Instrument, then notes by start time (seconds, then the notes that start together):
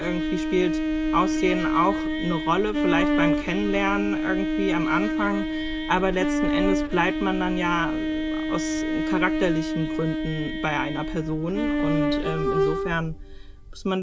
viola
0.00 D#4
2.73 D4
3.46 D#4
6.18 D4
6.90 D#4
11.54 D4
12.23 G4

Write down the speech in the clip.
irgendwie spielt Aussehen auch eine Rolle, vielleicht beim Kennenlernen irgendwie am Anfang. Aber letzten Endes bleibt man dann ja aus charakterlichen Gründen bei einer Person. Und ähm, insofern muss man